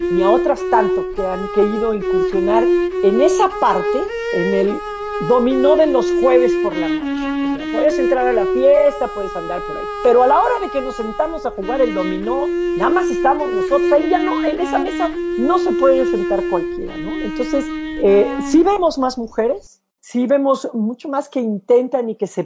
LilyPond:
\new Staff \with { instrumentName = "viola" } { \time 4/4 \tempo 4 = 103 f'4 fis'4 gis'4. fis'8 | f'4 fis'4 gis'4 ais'4 | gis'4. fis'8 f'4. dis'8 | cis'4 dis'8 f'8 fis'4 gis'4~ |
gis'1 | dis'4 f'2 fis'8 f'8 | dis'4 cis'8 dis'8 f'2~ | f'4 dis'2 cis'4 | }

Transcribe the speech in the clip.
ni a otras tanto que han querido incursionar en esa parte, en el dominó de los jueves por la noche. O sea, puedes entrar a la fiesta, puedes andar por ahí. Pero a la hora de que nos sentamos a jugar el dominó, nada más estamos nosotros. Ahí ya no, en esa mesa no se puede sentar cualquiera, ¿no? Entonces, eh, sí vemos más mujeres, sí vemos mucho más que intentan y que se